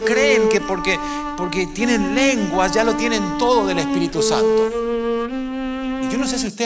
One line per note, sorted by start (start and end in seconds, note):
0.00 0.58 A3
0.58 1.76 D4
1.78 2.36 C#4
2.36 3.51 D4
3.51 4.09 C#4
4.14 4.71 A3
4.71 5.29 A#3
5.29 6.46 C4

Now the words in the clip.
creen que porque, porque tienen lenguas ya lo tienen todo del Espíritu Santo. Y yo no sé si usted